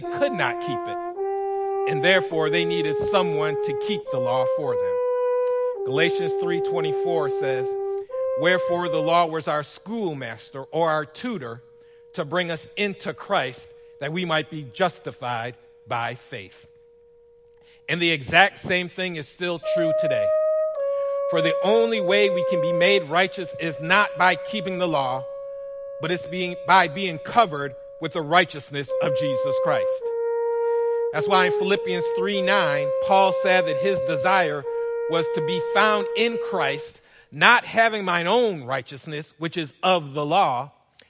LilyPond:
\new Staff \with { instrumentName = "horn" } { \time 4/4 \tempo 4 = 52 f'4 g'4 gis'4. c''8 | b'4 g'2 c''4 | ais'1~ | ais'1~ |
ais'4 dis''4 cis''4 c''4 | cis''1~ | cis''4 c''4 ais'4 gis'8 ais'8 | c''2 ais'2 | }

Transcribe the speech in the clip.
could not keep it, and therefore they needed someone to keep the law for them. Galatians 3:24 says, "Wherefore the law was our schoolmaster or our tutor to bring us into Christ that we might be justified by faith." And the exact same thing is still true today. For the only way we can be made righteous is not by keeping the law, but it's being, by being covered with the righteousness of Jesus Christ. That's why in Philippians 3 9, Paul said that his desire was to be found in Christ, not having mine own righteousness, which is of the law,